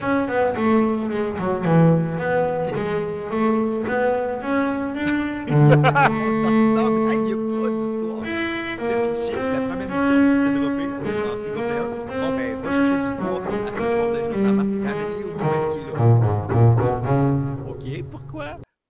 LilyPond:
\new Staff \with { instrumentName = "double bass" } { \time 4/4 \tempo 4 = 109 cis'8 b8 a4 gis8 fis8 e4 | b4 gis4 a4 b4 | cis'4 d'4 d4 a4~ | a2. e'4 |
ais4 c'4 cis'2 | gis4 ais4 c'4 cis'4 | fis8 gis8 ais4 g4 gis4 | dis4 ais,8 gis,8 ais,8 b,8 cis4 | }